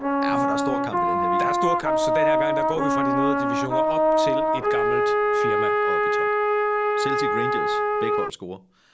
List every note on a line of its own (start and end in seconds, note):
0.00 0.91 C#4
0.91 1.83 F4
1.83 2.75 D#4
2.78 3.69 C#4
3.69 4.61 D#4
4.63 8.30 G#4